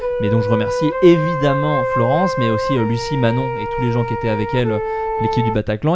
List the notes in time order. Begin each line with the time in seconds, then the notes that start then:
0.00 B4
0.92 C5
2.77 A#4
4.63 A4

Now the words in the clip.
mais donc, je remercie évidemment Florence, mais aussi euh, Lucie, Manon et tous les gens qui étaient avec elle, euh, l'équipe du Bataclan.